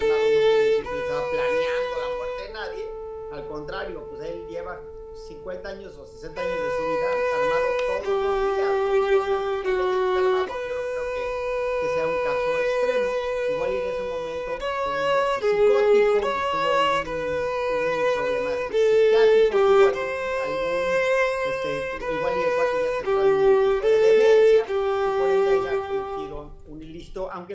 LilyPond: \new Staff \with { instrumentName = "violin" } { \time 4/4 \tempo 4 = 73 a'4 b'2 a'4~ | a'2.~ a'8. b'16~ | b'4.~ b'16 g'2 fis'16~ | fis'8. b'2.~ b'16~ |
b'4.~ b'16 cis''4 gis'4 cis''16~ | cis''8. b'2 a'4 g'16~ | g'16 c''2~ c''8 b'4~ b'16 | g'4 a'4 g'2 | }